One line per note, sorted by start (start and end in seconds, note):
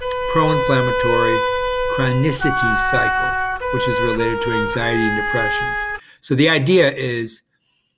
0.00 2.39 B4
2.39 3.59 F#4
3.60 4.18 B4
4.18 4.78 A#4
4.78 5.98 G#4